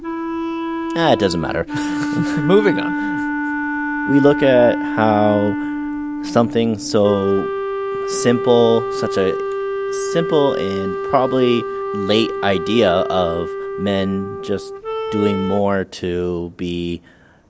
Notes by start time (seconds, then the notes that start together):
0.00 E4
1.64 D4
7.00 G4
14.82 A4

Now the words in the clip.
Ah, it doesn't matter. moving on. we look at how something so simple, such a simple and probably late idea of men just doing more to be